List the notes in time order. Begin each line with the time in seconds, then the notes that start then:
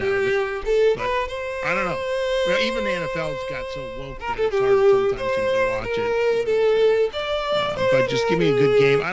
0.00 G4
0.65 A4
0.97 B4
1.28 C5
4.20 A#4
4.36 A4
4.50 G4
5.17 C5
5.83 A#4
6.45 A4
7.13 D5
7.76 C5
8.07 A#4
8.39 G#4